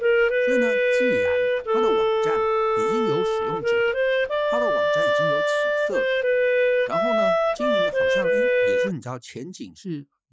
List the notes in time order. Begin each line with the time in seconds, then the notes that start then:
0.00 A#4
0.30 B4
1.65 A4
3.62 A#4
3.93 C5
4.29 D5
5.91 C5
6.22 B4
6.89 E5
7.58 D5
7.92 C5
8.23 B4